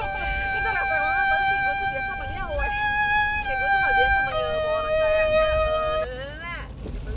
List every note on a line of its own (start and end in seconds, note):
0.00 2.57 G5
2.57 3.44 G#5
3.44 4.31 G5
4.31 6.04 D#5